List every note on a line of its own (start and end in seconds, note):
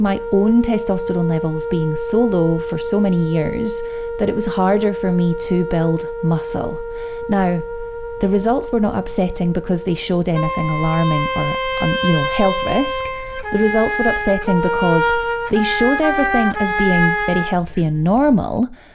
0.00 10.34 A#4
10.34 13.43 C5
13.43 14.45 G#4
14.45 15.49 A#4
15.53 16.02 G#4
16.02 16.54 G4
16.54 17.58 G#4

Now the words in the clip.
my own testosterone levels being so low for so many years, that it was harder for me to build muscle. Now, the results were not upsetting because they showed anything alarming or, um, you know, health risk. The results were upsetting because they showed everything as being very healthy and normal.